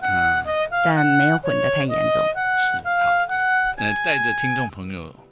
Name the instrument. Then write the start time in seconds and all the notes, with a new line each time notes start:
clarinet
0.00 F#5
0.45 D#5
0.70 F5
0.94 F#5
1.43 C#5
1.87 D#5
2.34 F#5
2.84 F5
3.27 F#5
3.76 G#5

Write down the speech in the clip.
嗯，但没有混的太严重。是好，呃，带着听众朋友，